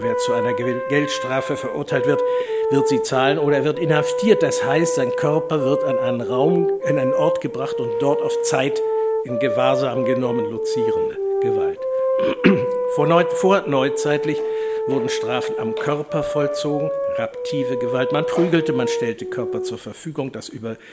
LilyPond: \new Staff \with { instrumentName = "horn" } { \time 4/4 \tempo 4 = 97 b'4 c''2 b'4 | a'4 g'8 a'8 b'2~ | b'4 c''4 g'4 c''4 | ais'2 a'4 d''4 |
c''8 ais'8 a'4 g'4 c''4 | b'2 a'2~ | a'2 d''4 cis''4 | b'2 ais'4 fis'4 | }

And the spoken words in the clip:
Wer zu einer Geldstrafe verurteilt wird, wird sie zahlen oder er wird inhaftiert. Das heißt, sein Körper wird an einen Raum, an einen Ort gebracht und dort auf Zeit in Gewahrsam genommen, lozierende Gewalt. Vor, neu, vor neuzeitlich wurden Strafen am Körper vollzogen, raptive Gewalt. Man prügelte, man stellte Körper zur Verfügung, dass über